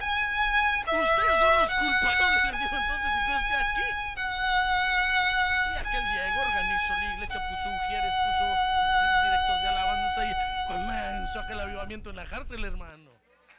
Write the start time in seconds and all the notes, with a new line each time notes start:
0.00 G#5
0.86 E5
1.68 F#5
2.52 G#5
4.16 F#5
5.84 G#5
7.29 F#5